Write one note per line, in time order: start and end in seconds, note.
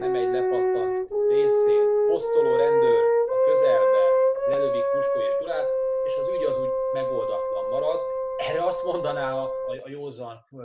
0.00 1.07 F#4
1.11 2.20 G#4
2.20 3.27 A#4
3.27 4.35 C5
4.35 5.43 C#5
5.43 9.79 C5